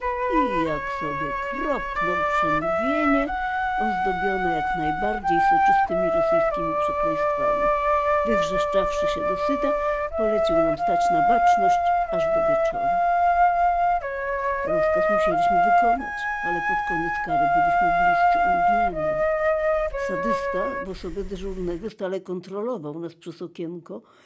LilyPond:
\new Staff \with { instrumentName = "flute" } { \time 4/4 \tempo 4 = 92 b'4 cis''2 d''4 | e''4 fis''2. | g''4 e''4 d''2~ | d''2.~ d''8 e''8~ |
e''8 f''2 e''4 f''8~ | f''4. cis''4 dis''4 f''8~ | f''8 gis''2 f''4.~ | f''4 dis''4. cis''4. | }